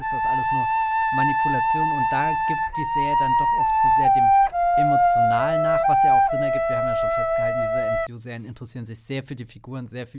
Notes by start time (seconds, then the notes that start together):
0.00 A5
2.72 A#5
3.59 A5
4.03 G5
4.51 F5
5.39 E5
5.83 G5
6.28 E5